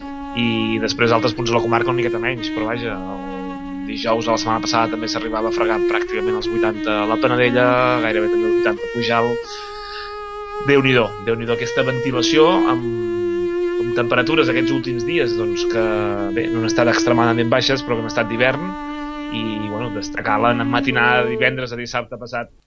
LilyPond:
\new Staff \with { instrumentName = "viola" } { \time 4/4 \tempo 4 = 89 cis'4. dis'8 f'4. dis'8 | cis'2 dis'2 | f'4 fis'8 f'8 dis'4 cis'8 dis'8 | f'4 ais'4 gis'2~ |
gis'4 ais'4 e'4 f'4~ | f'4 e'4 f'2 | e'2 d'2~ | d'2 cis'4 a4 | }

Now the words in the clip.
i després altres punts de la comarca una miqueta menys, però vaja, el dijous de la setmana passada també s'arribava a fregar pràcticament els 80 a la Panadella, gairebé també els 80 a Pujal. Déu-n'hi-do, déu nhi déu aquesta ventilació amb, amb temperatures aquests últims dies doncs, que bé, no han estat extremadament baixes però que han estat d'hivern i bueno, destacar la matinada de divendres a dissabte passat